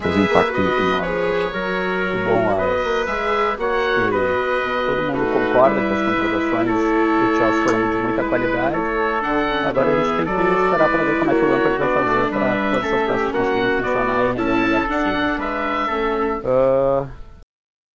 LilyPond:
<<
  \new Staff \with { instrumentName = "oboe" } { \time 4/4 \tempo 4 = 117 e''4 dis''4 cis''2~ | cis''4 dis''4 e''4 fis''4 | dis''2 b'4 e''4~ | e''4 cis''2. |
b'4 cis''4 fis''4 e''4 | d''2 cis''4 d''4 | e''2 fis''4 d''4 | a''4 fis''4 e''2 | }
  \new Staff \with { instrumentName = "trumpet" } { \time 4/4 b'2. ais'4~ | ais'4 b'2 cis''4 | b'2 fis'4 b'4~ | b'4 a'2. |
b'4 a'2 gis'4 | a'4 b'4 fis'2 | b'4 a'8 g'8 fis'2 | a'2 b'4 a'4 | }
  \new Staff \with { instrumentName = "viola" } { \time 4/4 gis'4 fis'4 gis'4 fis'4~ | fis'2 gis'4 fis'4~ | fis'2 dis'4 e'4~ | e'1~ |
e'2 d'8 cis'8 b4 | fis'4 e'2 d'4~ | d'4 cis'2 b4 | e'4 d'2 cis'4 | }
  \new Staff \with { instrumentName = "bassoon" } { \time 4/4 gis8 ais8 b4 f4 fis4~ | fis4 b8 ais8 gis4 ais4 | b4 b,4 a4 g4 | gis4 a2. |
gis4 a4 d4 e4 | fis4 gis4 ais4 b8 a8 | g4 a4 ais4 b4 | cis'4 d'4 gis4 a4 | }
>>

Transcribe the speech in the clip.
trazer um impacto enorme para o time. Muito bom, as acho que todo mundo concorda que as contratações do Chelsea foram de muita qualidade. Agora a gente tem que esperar para ver como é que o Lampard vai fazer para todas essas peças conseguirem funcionar e render o melhor possível. Uh...